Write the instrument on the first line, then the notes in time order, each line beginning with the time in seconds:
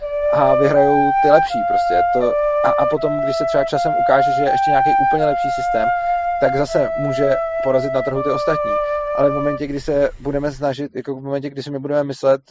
flute
0.00 D5
0.74 G5
1.48 F5
2.20 D5
2.96 E5
3.71 F5
4.45 G5
5.18 F5
6.67 E5
8.13 D5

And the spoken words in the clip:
a vyhrajou ty lepší prostě. To, a, a potom, když se třeba časem ukáže, že je ještě nějaký úplně lepší systém, tak zase může porazit na trhu ty ostatní. Ale v momentě, kdy se budeme snažit, jako v momentě, kdy si my budeme myslet,